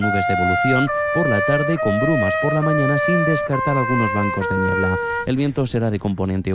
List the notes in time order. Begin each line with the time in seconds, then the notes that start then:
0.00 F5
0.87 D5
1.76 D#5
2.60 D5
3.52 C5
4.40 A#4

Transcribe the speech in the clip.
nubes de evolución, por la tarde con brumas por la mañana sin descartar algunos bancos de niebla. El viento será de componente